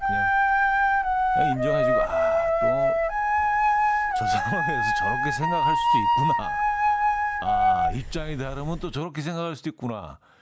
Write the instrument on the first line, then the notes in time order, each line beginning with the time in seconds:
flute
0.00 G5
1.02 F#5
1.55 D#5
2.08 E5
3.09 G#5
4.11 F#5
4.37 G#5
5.40 A#5
6.40 G#5
7.42 F#5